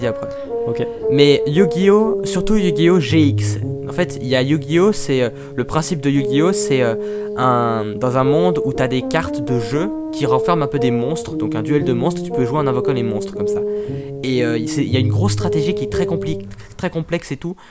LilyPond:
\new Staff \with { instrumentName = "tuba" } { \time 4/4 \tempo 4 = 117 cis'4 ais4 a4 ais8 gis8 | g4 gis4 gis,4 cis4~ | cis1 | gis1 |
a4 ais8 c'8 d'8 ais8 dis'4 | a4 ais4 dis4 f4 | ais8 gis8 g4 gis4 cis4 | dis4 gis,4 gis4 g4 | }